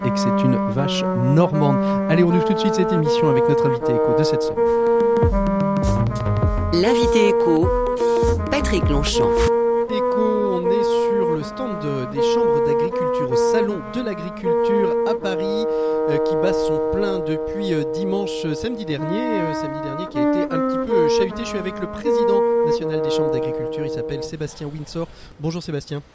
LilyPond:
\new Staff \with { instrumentName = "bassoon" } { \time 4/4 \tempo 4 = 79 g4 fis4 g4 a4 | ais4 dis4 ais4 g4 | gis4 ais4 b8 ais8 gis4 | ais4 b4 ais4 gis4 |
ais4 b8 ais8 gis4 ais4 | dis1~ | dis4 dis'4. d'8 c'8 ais8 | gis4 ais4 dis2 | }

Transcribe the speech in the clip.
et que c'est une vache normande. Allez, on ouvre tout de suite cette émission avec notre invité éco de cette semaine. L'invité éco, Patrick Longchamp. Éco, on est sur le stand des chambres d'agriculture au salon de l'agriculture à Paris euh, qui bat son plein depuis euh, dimanche euh, samedi dernier, samedi dernier qui a été un petit peu chahuté. Je suis avec le président national des chambres d'agriculture, il s'appelle Sébastien Windsor. Bonjour Sébastien.